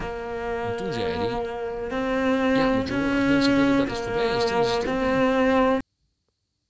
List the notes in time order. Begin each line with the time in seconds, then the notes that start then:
0.00 A#3
1.90 C4
2.90 C#4
3.87 A#3
4.86 C4